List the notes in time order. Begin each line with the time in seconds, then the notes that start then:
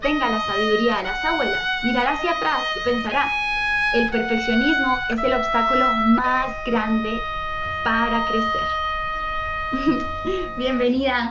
0.02 D#5
1.03 F#5
2.06 D#5
3.10 G#5
4.11 F#5
5.17 E5
6.23 D#5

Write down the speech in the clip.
tenga la sabiduría de las abuelas, mirará hacia atrás y pensará, el perfeccionismo es el obstáculo más grande para crecer. Bienvenida,